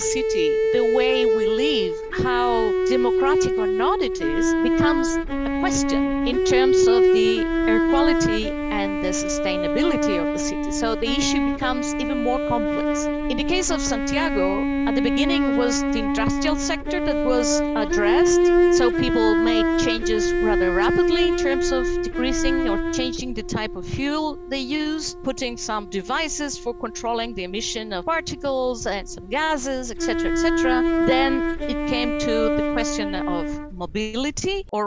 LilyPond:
\new Staff \with { instrumentName = "viola" } { \time 4/4 \tempo 4 = 57 a'2 fis'2 | e'4 cis'4 fis'4 e'4 | d'2~ d'8 cis'8 d'4~ | d'4 cis'2. |
d'4 f'4 e'4 f'4~ | f'4 e'4 f'2~ | f'1~ | f'8 e'4. d'2 | }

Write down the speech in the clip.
city, the way we live, how democratic or not it is, becomes a question in terms of the air quality and the sustainability of the city. So the issue becomes even more complex. In the case of Santiago, at the beginning was the industrial sector that was addressed. So people made changes rather rapidly in terms of decreasing or changing the type of fuel they use, putting some devices for controlling the emission of particles and some gases, etc., etc. Then it came to the question of mobility, or